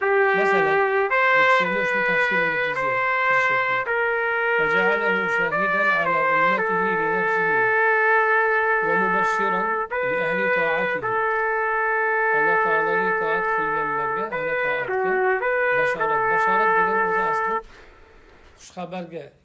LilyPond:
\new Staff \with { instrumentName = "trumpet" } { \time 4/4 \tempo 4 = 109 g'2 c''4 b'4~ | b'4 c''2 ais'4~ | ais'2 d''4 c''4 | a'1~ |
a'2 b'2 | a'1~ | a'2 b'4 fis'4 | b'4 a'2. | }